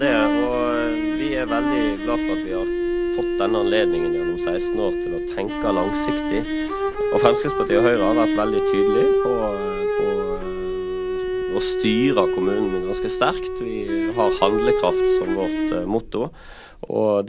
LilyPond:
\new Staff \with { instrumentName = "viola" } { \time 4/4 \tempo 4 = 121 d'4 dis'2 d'4 | dis'4 f'2.~ | f'2. d'4~ | d'4 dis'8 g'8 gis'4 g'8 f'8 |
dis'4 g'2 gis'4~ | gis'4 fis'2.~ | fis'1 | e'8 fis'8 gis'4 fis'8. e'16 dis'4 | }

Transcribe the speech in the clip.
det. Og vi er veldig glad for at vi har fått denne anledningen gjennom 16 år til å tenke langsiktig. Og Fremskrittspartiet og Høyre har vært veldig tydelige på, på eh, å styre kommunen ganske sterkt. Vi har handlekraft som vårt eh, motto, og